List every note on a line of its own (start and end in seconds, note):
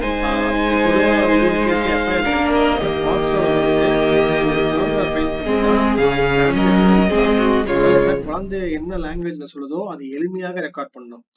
0.00 2.25 G#3
0.00 2.23 D#4
0.00 2.22 C5
0.00 1.67 G#5
1.67 2.51 F5
2.23 2.82 A#3
2.23 2.79 D4
2.23 2.79 A#4
2.54 5.96 D#5
2.79 5.45 D#3
2.79 5.45 A#3
2.79 5.43 G4
5.44 5.97 G#3
5.44 6.01 C4
5.44 6.55 G#4
5.96 6.53 C#3
5.96 7.09 C#4
5.96 6.52 F5
6.54 7.10 F#3
6.54 7.09 A#4
6.54 7.66 D#5
7.09 7.66 G#3
7.09 7.64 C4
7.09 7.37 G#4
7.38 7.66 F#4
7.65 8.22 C#3
7.65 8.21 G#3
7.65 8.23 F4
7.65 8.22 C#5